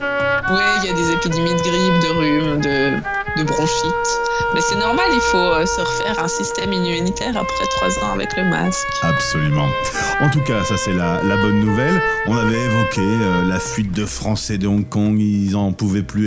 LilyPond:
\new Staff \with { instrumentName = "oboe" } { \time 4/4 \tempo 4 = 139 cis'4 fis'4 ais'4 b'4~ | b'2 gis'4 g'8 gis'8 | ais'1~ | ais'1~ |
ais'4 c''2 gis'4 | cis''2 c''4 g'4 | c''4. ais'4. a'4~ | a'8 ais'8 c''4 ais'2 | }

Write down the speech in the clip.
Oui, il y a des épidémies de grippe, de rhume, de, de bronchite. Mais c'est normal, il faut euh, se refaire un système immunitaire après trois ans avec le masque. Absolument. En tout cas, ça c'est la, la bonne nouvelle. On avait évoqué euh, la fuite de Français de Hong Kong, ils en pouvaient plus,